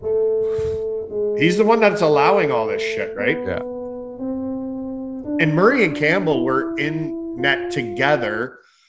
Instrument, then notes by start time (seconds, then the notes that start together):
tuba
0.01 A3
1.09 G#3
2.11 A3
3.17 B3
4.18 C4
5.24 D4
6.32 E4
7.38 F4